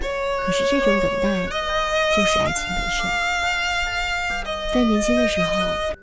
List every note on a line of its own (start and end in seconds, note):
0.02 1.50 C#5
1.50 2.46 D#5
2.46 4.44 F5
4.45 5.93 D#5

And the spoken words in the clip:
可是这种等待，就是爱情本身。在年轻的时候，